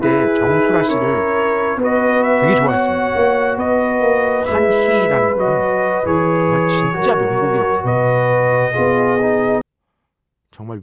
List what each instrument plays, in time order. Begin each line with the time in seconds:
0.00 tuba E4, trombone E4, horn G#4, trumpet B4
0.45 tuba D#4
0.87 tuba C#4, horn A#4, trumpet C#5
1.76 tuba B3, trombone F#4, horn B4
1.84 trumpet D#5
2.23 trumpet E5
2.67 horn C#5, trumpet F#5
3.15 tuba A#3
3.56 tuba B3, horn B4, trumpet D#5
4.00 tuba A#3
4.45 tuba G#3, trombone E4, trumpet E5
5.36 tuba F#3, trombone F#4, trumpet D#5
6.04 tuba E3, trombone G#4, trumpet C#5
6.93 tuba F#3, trombone F#4, horn A#4
7.83 tuba B2, horn B4, trumpet D#5
8.71 tuba B3, trombone F4, horn G#4
9.20 trombone D#4